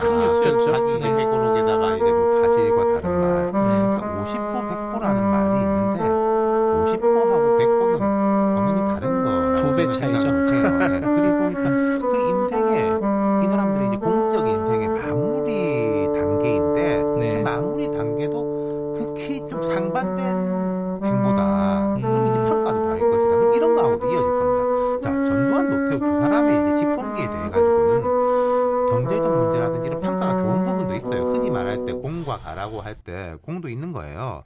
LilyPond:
\new Staff \with { instrumentName = "bassoon" } { \time 4/4 \tempo 4 = 60 ais4 a4 ais4 f8 g8 | gis4 g4 a4 ais4 | g4 c'4 cis'4 d'8 cis'8 | b8 a8 g4 a4 d4~ |
d2.~ d8 e8 | fis4 g4 a4 ais4 | b4 cis'4 d'4 gis8 ais8 | b4 e4 fis4 b,4 | }